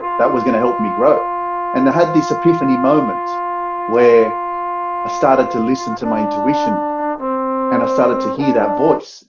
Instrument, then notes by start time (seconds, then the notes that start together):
trombone
0.00 F4
6.00 D4
7.18 C4
8.40 D4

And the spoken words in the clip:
that was going to help me grow. And I had this epiphany moment where I started to listen to my intuition and I started to hear that voice.